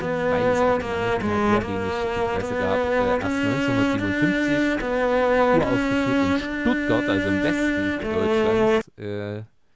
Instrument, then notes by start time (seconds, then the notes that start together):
cello
0.00 B3
0.80 A#3
1.21 G#3
1.61 A#3
2.40 B3
3.21 C#4
3.99 D4
4.80 B3
5.63 C#4
6.40 D4
8.03 A3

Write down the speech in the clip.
weil es auch in Amerika sehr wenig Interesse gab, äh, erst 1957. Uraufgeführt in Stuttgart, also im Westen Deutschlands, äh,